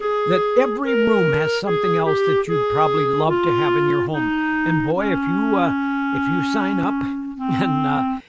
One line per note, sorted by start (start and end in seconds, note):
0.00 0.80 G#4
0.84 1.64 A#4
1.64 2.04 G#4
2.04 2.45 G4
2.46 3.27 G#4
3.27 4.09 F4
4.10 4.92 D#4
4.95 7.37 C#4
7.37 8.19 C4